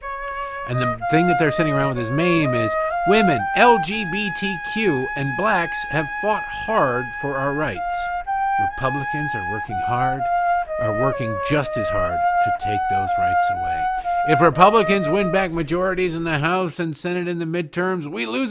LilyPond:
\new Staff \with { instrumentName = "flute" } { \time 4/4 \tempo 4 = 124 cis''4. dis''8 f''4 dis''4 | cis''4 dis''4 f''4 g''4 | gis''1~ | gis''1 |
f''4 g''4 gis''2 | fis''4 f''4 dis''4 cis''4 | dis''4 f''4 fis''4 f''4 | fis''4 f''4 dis''2 | }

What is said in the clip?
And the thing that they're sending around with his meme is women, LGBTQ, and blacks have fought hard for our rights. Republicans are working hard, are working just as hard to take those rights away. If Republicans win back majorities in the House and Senate in the midterms, we lose